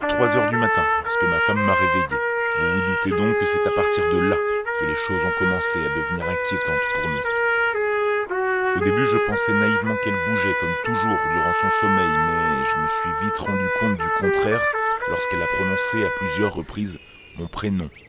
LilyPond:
\new Staff \with { instrumentName = "trumpet" } { \time 4/4 \tempo 4 = 116 d'4 a'4 ais'4 c''4 | ais'2 gis'2~ | gis'4 ais'2. | b'2 ais'4 gis'4 |
fis'4 gis'4 ais'4 b'4~ | b'4 a'2.~ | a'2 b'4 a'8 g'8 | d''8 a'8 b'2. | }